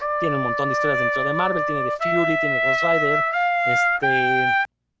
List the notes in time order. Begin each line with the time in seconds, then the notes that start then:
0.00 D5
1.99 E5
3.32 F5
4.02 G5